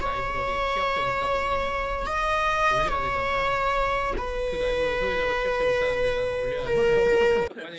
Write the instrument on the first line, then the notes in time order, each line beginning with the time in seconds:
viola
0.00 C#5
2.06 D#5
2.88 C#5
4.17 B4
6.66 A#4